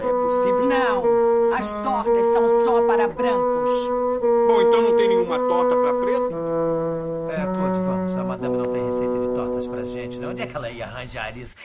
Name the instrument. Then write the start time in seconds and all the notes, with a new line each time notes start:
bassoon
0.00 B3
1.01 A#3
1.57 G#3
2.03 A#3
3.15 B3
4.20 A#3
5.25 B3
6.29 E3
7.35 F#3
8.37 B2